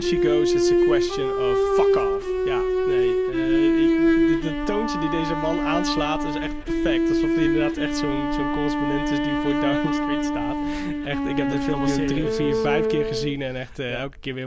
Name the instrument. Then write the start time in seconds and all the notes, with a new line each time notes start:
viola
0.00 F4
1.09 G4
2.22 F#4
3.33 E4
4.41 D4
6.67 E4
7.76 D4
11.10 C#4
12.22 A3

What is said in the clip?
she goes, it's a question of fuck off. Ja, nee. Uh, de, de, toontje die deze man aanslaat is echt perfect. Alsof hij inderdaad echt zo'n zo'n correspondent is die voor Downing Street staat. Echt, ik heb dit filmpje drie, vier, vijf keer gezien en echt uh, ja. elke keer weer